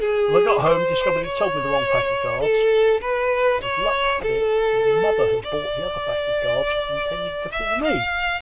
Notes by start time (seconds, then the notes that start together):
0.00 G#4
0.64 C5
1.23 C#5
2.40 A4
3.01 B4
3.61 C#5
4.22 A4
5.43 D5
7.51 E5
7.84 F5